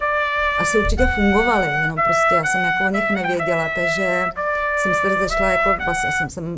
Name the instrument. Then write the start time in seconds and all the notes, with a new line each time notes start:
trumpet
0.00 D5
0.97 F#5
1.96 E5
2.42 F#5
2.93 E5
3.15 F#5
3.24 G5
3.38 E5
4.36 D5
5.29 E5
5.79 F#5